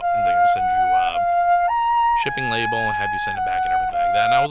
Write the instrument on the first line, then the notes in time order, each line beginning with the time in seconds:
flute
0.00 F5
0.54 F#5
1.12 F5
1.67 A#5
2.23 G#5
3.35 F#5
3.91 F5